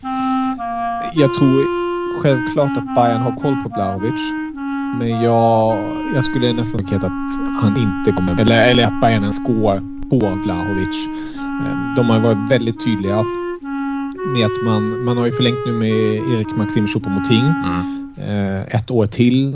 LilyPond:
\new Staff \with { instrumentName = "clarinet" } { \time 4/4 \tempo 4 = 106 c'4 ais4 f'2 | dis'8 cis'8 c'4 cis'8 ais8 dis'4 | cis'4 ais4 dis'2 | cis'1~ |
cis'2 dis'2 | cis'2~ cis'8 dis'8 f'4 | cis'4 fis'2 gis'4 | fis'8 e'8 dis'4 cis'2 | }